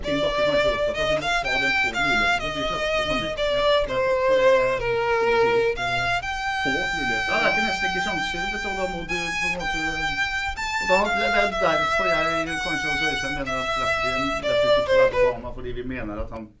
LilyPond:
\new Staff \with { instrumentName = "violin" } { \time 4/4 \tempo 4 = 125 d''2 dis''8 f''8 g''4 | f''4 dis''2 d''4 | c''2 ais'2 | f''4 g''2.~ |
g''2. gis''4 | g''2 a''4 f''4 | e''2 fis''2 | e''2 d''4 c''8 b'8 | }